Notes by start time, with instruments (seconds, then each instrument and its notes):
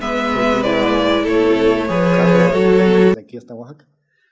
0.00 cello G#3, viola B3, violin B4 E5
0.62 viola E4, violin D5
1.22 cello A3, violin A4 C#5
1.87 cello F3, viola G#4, violin B4
2.52 cello F#3, viola F#4, violin A4